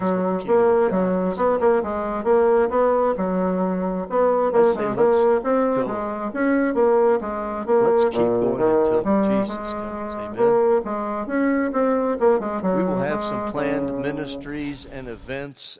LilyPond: \new Staff \with { instrumentName = "bassoon" } { \time 4/4 \tempo 4 = 133 fis4 ais4 fis4 b8 ais8 | gis4 ais4 b4 fis4~ | fis4 b4 ais8 gis8 ais4 | c'4 gis4 cis'4 ais4 |
gis4 ais4 ais,4 dis4 | g4 gis2 ais4 | gis4 cis'4 c'4 ais8 gis8 | fis4 gis4 cis2 | }